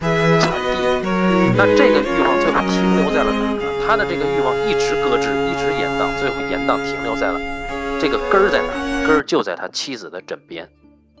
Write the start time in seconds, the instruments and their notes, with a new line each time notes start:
0.00 cello E3, viola G#4, violin B4 E5
0.48 cello B3, viola F#4, violin D#5
1.02 cello F#3, violin A#4 C#5
1.29 viola E4
1.53 cello G#3, viola D#4, violin G#4 B4
1.89 violin F#4
2.03 cello A#3, viola C#4, violin F4 C#5
2.33 cello G#3
2.54 cello F#3, violin A#4 D#5
3.05 cello G#3, viola C4, violin G#4
3.60 cello C#3, viola C#4, violin F5
7.68 cello C#4, viola G#4, violin C#5
8.19 cello B3
8.70 cello A#3, viola C#4, violin F#5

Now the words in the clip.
传递。嗯那这个欲望最后停留在了哪儿呢？他的这个欲望一直搁置，一直延宕，最后延宕停留在了这个根儿在哪儿？根儿就在他妻子的枕边。